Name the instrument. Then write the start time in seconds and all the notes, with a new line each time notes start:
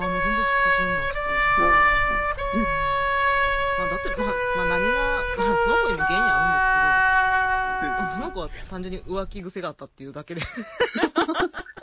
oboe
0.00 C#5
1.14 D5
2.37 C#5
4.17 B4
5.37 A#4
5.97 F#4